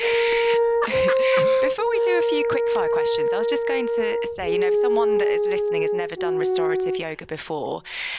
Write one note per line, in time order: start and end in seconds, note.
0.00 0.88 A#4
0.89 1.78 C5
1.78 4.42 A#4
4.42 6.16 G#4
6.16 7.04 F#4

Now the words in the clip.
Before we do a few quick fire questions, I was just going to say, you know, if someone that is listening has never done restorative yoga before,